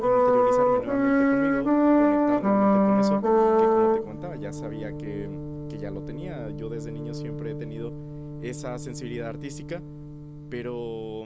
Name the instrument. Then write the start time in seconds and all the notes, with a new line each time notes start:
bassoon
0.00 B3
0.85 C#4
1.63 D4
2.41 G3
3.21 A3
4.00 D3